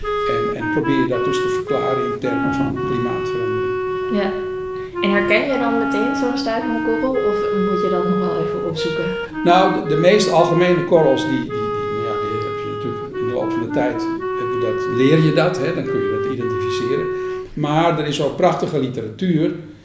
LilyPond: \new Staff \with { instrumentName = "clarinet" } { \time 4/4 \tempo 4 = 110 gis'4 dis'8 e'8 fis'4 gis'4 | cis'4 fis'2.~ | fis'4 f'4 cis'2 | dis'4 gis'2. |
ais'4 dis'4 gis'8 fis'8 f'4 | dis'4 gis'2. | fis'8 e'8 d'8 e'8 fis'2~ | fis'4 g'4 fis'2 | }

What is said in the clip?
En, en probeer je dat dus te verklaren in termen van klimaatverandering. Ja. En herken je dan meteen zo'n stuifmeelkorrel of moet je dat nog wel even opzoeken? Nou, de, de meest algemene korrels, die, die, die, nou ja, die heb je natuurlijk in de loop van de tijd, dat, leer je dat, hè, dan kun je dat identificeren. Maar er is ook prachtige literatuur